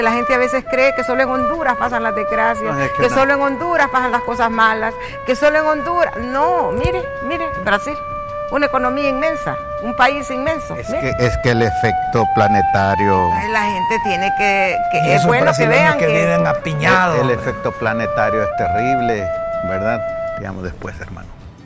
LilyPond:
\new Staff \with { instrumentName = "flute" } { \time 4/4 \tempo 4 = 94 d''4 e''4 d''8 cis''8 d''4 | cis''4 b'2. | cis''2 b'4 cis''4 | d''1~ |
d''4 e''4 fis''4 g''4 | a''4 ais''4 g''4 f''4 | e''4 d''4 cis''2 | d''4 f''4 e''2 | }